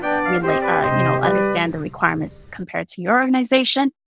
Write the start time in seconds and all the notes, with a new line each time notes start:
0.00 B3 D4 D5 G5
0.24 F5
0.40 C4 G4 C5 D#5
0.60 B4 D5
0.82 C3 C5 D#5
1.22 G3 B4 D5